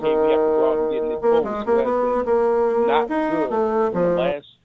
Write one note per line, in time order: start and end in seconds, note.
0.00 1.21 D#3
1.21 1.41 A#3
1.44 1.64 G#3
1.65 1.83 A#3
1.83 2.24 B3
2.25 3.07 A#3
3.08 3.49 D#4
3.49 3.90 A3
3.93 4.32 F3